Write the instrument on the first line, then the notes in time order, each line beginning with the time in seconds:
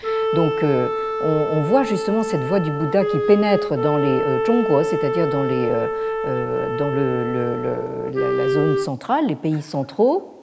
clarinet
0.02 A4
2.98 G#4
3.72 A4
8.13 G4